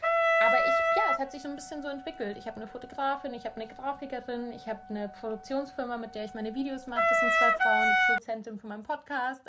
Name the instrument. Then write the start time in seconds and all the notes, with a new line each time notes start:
trumpet
0.02 E5
1.21 F#5
6.95 E5
7.59 F#5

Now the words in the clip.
aber ich, ja, es hat sich so ein bisschen so entwickelt. Ich habe eine Fotografin, ich habe eine Grafikerin, ich habe eine Produktionsfirma, mit der ich meine Videos mache. Das sind zwei Frauen, die Produzentin von meinem Podcast.